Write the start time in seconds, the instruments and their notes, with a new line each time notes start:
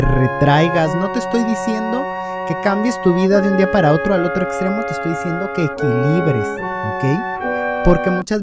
0.00 tuba C#3, trombone F4, horn C#5, trumpet G#5
0.83 tuba F#3, trombone F#4, trumpet A#5
3.30 tuba C#4, trombone G#4, trumpet G#5
4.14 trumpet F5
5.77 tuba A3, trombone C#4, trumpet F#5
6.16 tuba G#3
6.57 tuba F#3, trombone F#4, trumpet A5
7.40 tuba B3, horn D5, trumpet G5